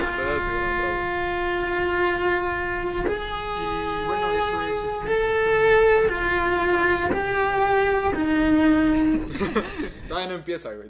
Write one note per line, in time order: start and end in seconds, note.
0.00 3.05 F4
3.06 5.07 G#4
5.07 6.08 A4
6.08 7.10 F4
7.11 8.13 G4
8.14 9.16 D#4